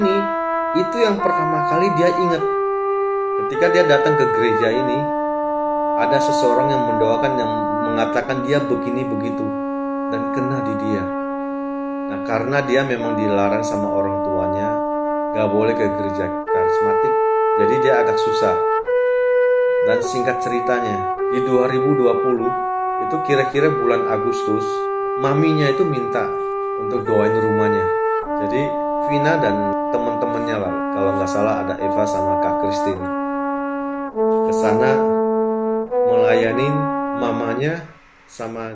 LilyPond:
\new Staff \with { instrumentName = "trombone" } { \time 4/4 \tempo 4 = 51 e'4 f'4 g'4 a'4 | d'2. cis'4~ | cis'2. d'4~ | d'2 a'2 |
b'4 fis'4 g'4 fis'4 | g'2. a'4 | d'2 cis'4 d'4 | cis'4 a4. b8 cis'4 | }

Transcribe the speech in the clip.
ini, itu yang pertama kali dia ingat Ketika dia datang ke gereja ini, ada seseorang yang mendoakan yang mengatakan dia begini begitu dan kena di dia. Nah, karena dia memang dilarang sama orang tuanya, gak boleh ke gereja karismatik, jadi dia agak susah. Dan singkat ceritanya, di 2020 itu kira-kira bulan Agustus, maminya itu minta untuk doain rumahnya. Jadi Vina dan teman-temannya lah, kalau nggak salah ada Eva sama Kak Christine ke sana melayani mamanya sama